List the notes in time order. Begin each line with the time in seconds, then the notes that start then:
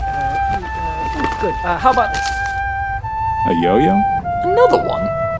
0.00 G5
0.61 A5
1.79 G5
3.02 A5
3.61 G5
4.22 F5
4.82 E5